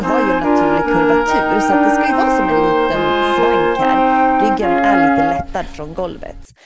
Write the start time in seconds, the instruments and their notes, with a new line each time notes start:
0.00 bassoon C4, clarinet D#4, oboe C5, flute G#5
0.41 bassoon D4, clarinet F4, oboe A#4
0.82 bassoon A#3, clarinet D4
1.25 bassoon D#4, clarinet D#4, flute G5
1.68 bassoon D4
2.07 bassoon C4, oboe C5
2.48 bassoon A#3
2.92 bassoon G#3, clarinet F4, flute G#5
3.35 bassoon A#3
3.76 bassoon C4, clarinet D#4, flute G5
4.59 bassoon C#4, clarinet F4, oboe G#4, flute F5
4.82 clarinet C#4